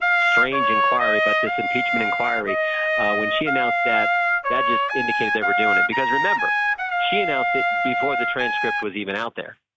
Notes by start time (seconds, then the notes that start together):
0.00 F5
0.51 C#5
0.99 D#5
1.46 F5
2.46 D#5
3.45 F5
4.43 C#5
4.89 G#5
5.41 F5
5.92 A#5
6.38 G#5
6.78 F#5
6.90 F5
8.37 G#5